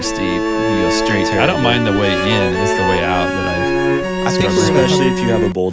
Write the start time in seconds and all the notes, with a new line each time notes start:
0.00 A3 E4 C#5 A5
1.49 D4 F#4 D5
2.02 C#4 G#5
2.29 B3 A5
2.40 G#5
2.52 A3 C#5 A5
2.78 B3
3.02 C#4 G#5
3.53 C#3 F4
4.01 F#3 F#4 A#5
5.26 F4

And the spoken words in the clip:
steep. You go straight. I don't mind the way in. It's the way out that I. I think we're Struggle. gonna especially if you have a bull